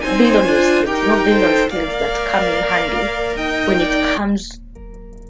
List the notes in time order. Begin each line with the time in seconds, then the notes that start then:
0.00 C4 D#4 C5 G#5
0.45 D4 F4
0.84 D#4 G4 A#4 G5
1.29 A4 C5
1.68 A#3 A#4 D5 F5
3.35 D#4 D#5 G5
3.78 D5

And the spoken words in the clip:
build on your skills. You know, build on skills that come in handy when it comes,